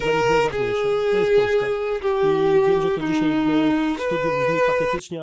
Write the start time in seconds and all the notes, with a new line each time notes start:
0.00 A#4
0.50 G#4
2.01 G4
3.00 D#4
3.98 B4